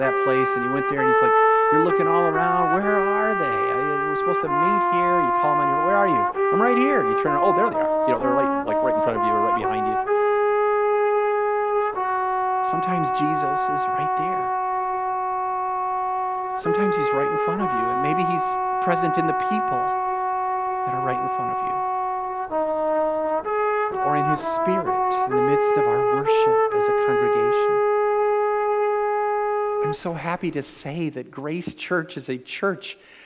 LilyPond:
\new Staff \with { instrumentName = "trombone" } { \time 4/4 \tempo 4 = 64 g'4 a'4 g'8 fis'8 g'4~ | g'8. f'2 g'4 f'16~ | f'16 dis'8 cis'8 dis'8 f'8 fis'8 gis'4~ gis'16~ | gis'8. fis'2.~ fis'16~ |
fis'4.~ fis'16 gis'4 fis'4~ fis'16~ | fis'1 | dis'4 gis'8 fis'8 e'8 fis'8 gis'4 | a'8 gis'2.~ gis'8 | }